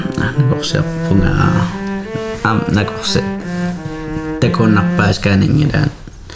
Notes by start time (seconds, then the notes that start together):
0.00 C3
0.33 D3
0.68 E3
1.34 F3
1.70 G3
2.04 A3
2.38 A#3
2.75 A3
3.05 G3
3.43 F3
3.75 D#3
4.42 F3